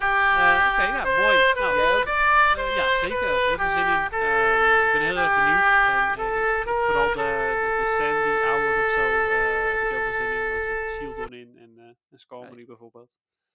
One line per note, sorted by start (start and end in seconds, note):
0.00 1.01 G4
1.04 1.55 C5
1.55 2.06 B4
2.06 2.57 D5
2.57 3.08 C5
3.10 3.58 B4
3.58 4.09 G4
4.12 5.14 A4
5.15 6.17 G4
6.17 6.65 A4
6.65 7.17 A#4
7.17 11.27 A4